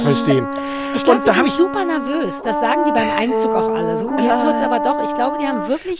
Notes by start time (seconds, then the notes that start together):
0.00 C#4
2.45 D4
3.25 A3
4.09 D4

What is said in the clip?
verstehen. Ich glaube, da habe ich, super nervös. Das sagen die beim Einzug auch alle. So, jetzt wird's aber doch. Ich glaube, die haben wirklich.